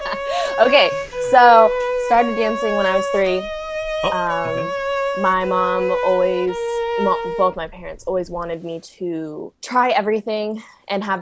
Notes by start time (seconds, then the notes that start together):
0.00 C#5
1.11 B4
2.17 C#5
3.25 D#5
4.29 C#5
5.41 B4
6.47 A#4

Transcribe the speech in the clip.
okay, so started dancing when I was three. oh, Um, okay. My mom always, mo- both my parents always wanted me to try everything and have